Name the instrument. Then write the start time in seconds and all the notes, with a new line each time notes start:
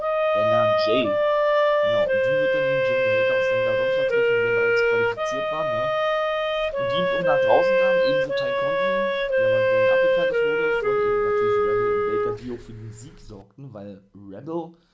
clarinet
0.00 D#5
1.03 D5
2.06 C5
4.10 A#4
5.16 D#5
6.72 C#5
7.22 C5
8.29 C#5
9.30 C5
10.31 A#4
10.82 G#4